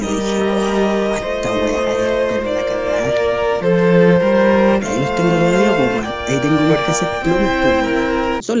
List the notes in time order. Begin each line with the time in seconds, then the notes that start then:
0.00 G3 G4 A#4 D#5
1.20 A3 F4 C5
2.42 A#3 D5
3.03 A#4
3.60 F3 A4 C5
4.20 G3 A#4
4.81 A3 C5 F5
6.02 A#3 D5 G5
7.21 C4 E4 C5
7.82 A#4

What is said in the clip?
yo dije, oh, esta weá es, pero la cagada. Y ahí los tengo todavía, pues weón. Ahí tengo mis cassettes plomos, pues weón. Son